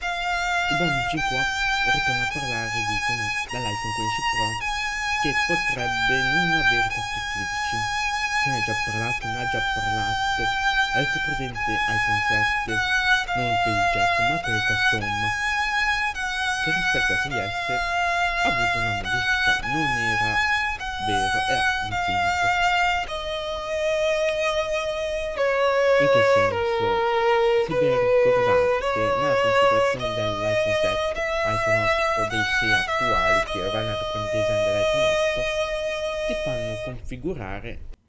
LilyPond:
\new Staff \with { instrumentName = "violin" } { \time 4/4 \tempo 4 = 52 f''4 g''4 gis''4 ais''4 | gis''4 g''4 gis''2 | g''2 gis''4 fis''8 f''8~ | f''8 fis''8 gis''4 fis''4 f''4~ |
f''8 fis''8 gis''4 fis''4 f''4 | dis''2 cis''4 ais'4 | b'4 cis''4 dis''4 e''4 | fis''8 e''8 dis''2. | }